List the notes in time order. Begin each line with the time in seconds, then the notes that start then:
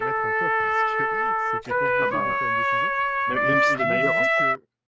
0.00 A4
1.69 B4
2.10 C#5
3.34 D5
3.78 E5